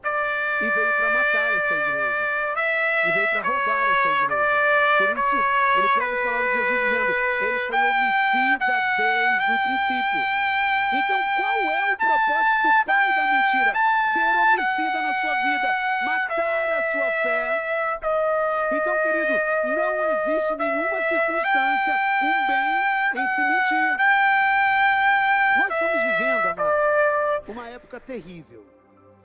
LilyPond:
\new Staff \with { instrumentName = "trumpet" } { \time 4/4 \tempo 4 = 70 d''2. e''4 | cis''4 d''4 cis''4 b'4~ | b'4 g''4 fis''4 g''4~ | g''2 a''4 g''4 |
a''4 fis''2 e''4~ | e''4 dis''2. | e''4 g''2 fis''4 | g''2 e''4 d''4 | }